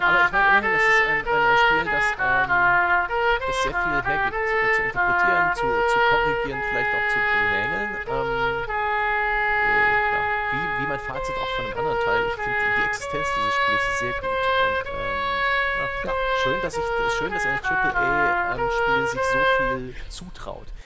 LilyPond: \new Staff \with { instrumentName = "oboe" } { \time 4/4 \tempo 4 = 97 f'8 g'8 a'4 ais'4 gis'8 fis'8 | f'4 ais'8 c''8 f'8 g'8 a'4 | f'4 ais'4. gis'4.~ | gis'4 ais'4 gis'2~ |
gis'2 c''4 ais'4 | gis'4 cis''2 c''4 | cis''2 c''4 ais'4 | gis'8 fis'8 f'4 ais'4 c''4 | }